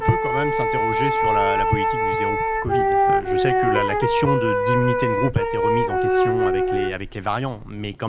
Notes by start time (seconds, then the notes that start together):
0.00 A4
2.67 G4
3.23 F#4
3.74 B4
3.87 G#4
4.00 A#4
4.25 B4
5.35 A#4
5.88 F#4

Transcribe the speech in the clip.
peut quand même s'interroger sur la, politique du zéro Covid. Euh, je sais que la, question de d'immunité de groupe a été remise en question avec les, avec les variants, mais quand